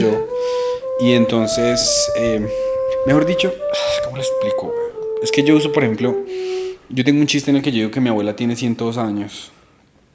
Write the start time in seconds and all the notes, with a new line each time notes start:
0.00 A4
0.27 B4
0.80 C5
1.33 E5
1.86 D5
2.41 C5
3.58 D5
4.14 C5
4.64 A#4
4.93 A4
5.98 G4
6.24 F#4